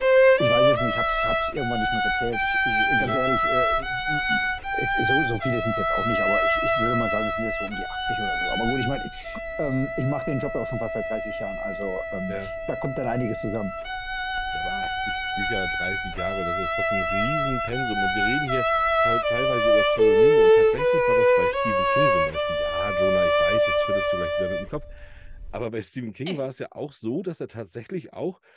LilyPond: \new Staff \with { instrumentName = "violin" } { \time 4/4 \tempo 4 = 78 c''8 d''8 e''4 fis''4 g''4 | e''4 fis''4 g''4 e''4~ | e''2 fis''2 | e''1~ |
e''2 fis''2~ | fis''4 e''2 fis''4 | e''4 d''4 a'4 b'4 | cis''4 d''2. | }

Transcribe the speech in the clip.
Ich weiß es nicht, ich hab's, hab's irgendwann nicht mehr gezählt. Ich, ich ganz ja. ehrlich, äh, so, so viele sind es jetzt auch nicht, aber ich, ich würde mal sagen, es sind jetzt so um die 80 oder so. Aber gut, ich meine, ich, ähm, ich mache den Job ja auch schon fast seit 30 Jahren, also ähm, ja. da kommt dann einiges zusammen. Ja, aber Was? 80 Bücher, 30 Jahre, das ist trotzdem ein Riesenpensum. Und wir reden hier te teilweise über Pseudonyme. Und tatsächlich war das bei Stephen King zum Beispiel. Ja, Jonah, ich weiß, jetzt schüttelst du gleich wieder mit dem Kopf. Aber bei Stephen King war es ja auch so, dass er tatsächlich auch